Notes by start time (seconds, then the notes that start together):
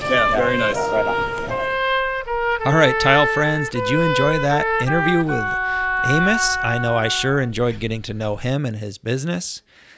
0.00 D5
0.38 C5
0.75 A#4
1.49 C5
2.26 A#4
2.59 A4
3.73 B4
4.49 A4
4.85 G4
5.27 F#4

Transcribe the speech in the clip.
Yeah, very nice. right on. All right. All right, tile friends, did you enjoy that interview with Amos? I know I sure enjoyed getting to know him and his business.